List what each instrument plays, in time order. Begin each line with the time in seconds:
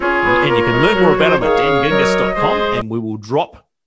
0.00 bassoon C#4, clarinet F4, oboe G#4, flute C#5
0.24 bassoon B3
0.47 bassoon A#3, oboe A#4
0.71 bassoon G#3
0.92 bassoon F#3, clarinet F#4
1.17 bassoon F3, oboe C5
1.39 bassoon D#3, clarinet G#4, oboe C#5, flute F5
1.62 bassoon C#3
1.86 bassoon F#3, clarinet A#4, flute D#5
2.34 bassoon G#3, clarinet G#4, oboe C5